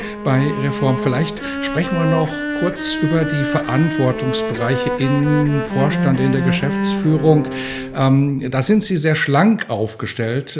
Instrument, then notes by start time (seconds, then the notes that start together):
cello
0.00 G#3
1.40 C#4
1.81 C4
2.29 D4
2.75 D#4
3.19 D4
3.64 D#4
4.09 A3
4.57 B3
5.01 C4
5.23 B3
5.47 A3
5.69 G3
5.91 F3
6.16 G3
6.37 F3
6.59 G3
7.06 C3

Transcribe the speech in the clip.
bei Reform. Vielleicht sprechen wir noch kurz über die Verantwortungsbereiche im Vorstand, in der Geschäftsführung. Ähm, da sind Sie sehr schlank aufgestellt.